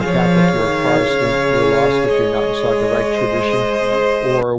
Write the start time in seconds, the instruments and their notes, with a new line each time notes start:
0.00 cello F3, viola G#4, violin C#5 F5
0.55 cello D#3
1.08 cello C#3
2.08 cello G#3, violin D#5
3.13 violin C5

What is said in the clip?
a Catholic, you're a Protestant, you're lost if you're not inside the right tradition, or